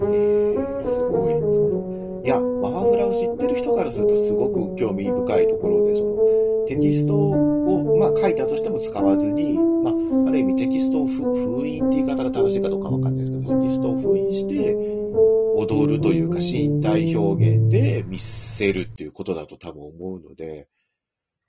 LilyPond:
\new Staff \with { instrumentName = "tuba" } { \time 4/4 \tempo 4 = 107 gis4 cis'8 b8 ais8 gis8 fis4 | b4 ais4 b8 ais8 gis4 | fis4 b8 a8 gis4 a4 | d4 d'4 a2 |
d'4 e'4 c'2 | b4 c'4 g4 c4 | c'4 g4 gis4 a4 | d8 e8 f8 d8 e4 a,4 | }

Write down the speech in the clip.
ええすごい。うんその、いや、ワワフラを知ってる人からするとすごく興味深いところで、その、テキストを、まあ、書いたとしても使わずに、まあ、ある意味テキストをふ封印って言い方が正しいかどうかわかんないですけど、テキストを封印して、踊るというか身体表現で見せるっていうことだと多分思うので、